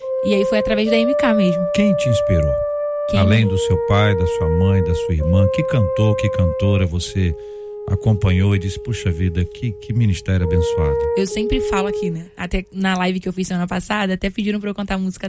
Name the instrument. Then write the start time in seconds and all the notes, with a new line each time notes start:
horn
0.00 C5
0.85 D5
3.42 A#4
5.18 C5
6.92 G#4
10.39 A#4
11.27 G#4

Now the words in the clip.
E aí foi através da MK mesmo. Quem te inspirou? Quem? Além do seu pai, da sua mãe, da sua irmã, que cantor, que cantora você acompanhou e disse, puxa vida, que, que ministério abençoado. Eu sempre falo aqui, né? Até na live que eu fiz semana passada, até pediram pra eu cantar a música